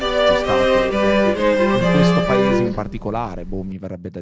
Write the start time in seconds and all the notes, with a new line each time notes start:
0.00 B3 G4 D5
0.44 C4 C5 D#5
0.91 G3 B4 D5
1.24 F4
1.34 G#3 D#4 C5
1.56 G3 F4
1.69 G4
1.80 F3 G#4 D5
2.26 G3 G4 B4
2.49 F4